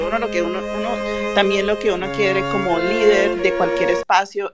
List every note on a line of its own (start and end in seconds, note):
0.00 1.99 G#3
0.00 2.67 G#4
0.00 2.00 C5
0.00 2.02 D#5
2.01 2.69 C#3
2.01 2.68 C#5
2.01 3.37 F5
2.67 3.37 A3
2.67 4.02 F4
2.67 3.36 C5
3.36 4.03 A#3
3.36 4.03 A#4
3.36 4.03 C#5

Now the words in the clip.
uno lo que uno, uno también lo que uno quiere como líder de cualquier espacio